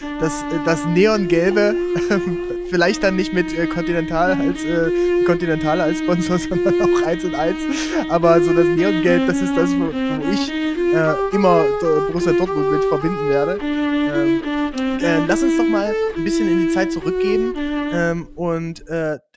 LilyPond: \new Staff \with { instrumentName = "viola" } { \time 4/4 \tempo 4 = 106 d'2 f'2~ | f'4 dis'2~ dis'8 cis'8 | dis'8 f'4 dis'2 f'8~ | f'8 dis'2 f'4 dis'8 |
c'8 cis'4 c'8 cis'8 dis'8 f'8 g'8 | gis'4 g'8 f'8 g'4 gis'4 | d'4 e'8 d'8 c'8 d'8 e'4 | a'8 e'4. fis'4 d'4 | }